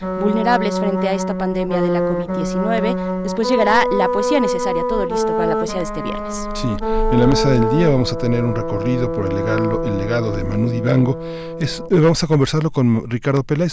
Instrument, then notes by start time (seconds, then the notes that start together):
bassoon
0.00 F#3
1.68 F3
2.27 F#3
3.41 B3
5.08 A3
5.67 G#3
6.79 A3
7.93 E3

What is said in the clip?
vulnerables frente a esta pandemia de la COVID-19. Después llegará la poesía necesaria, todo listo para la poesía de este viernes. Sí, en la mesa del día vamos a tener un recorrido por el legado, el legado de Manu Dibango. Es, eh, vamos a conversarlo con Ricardo Peláez.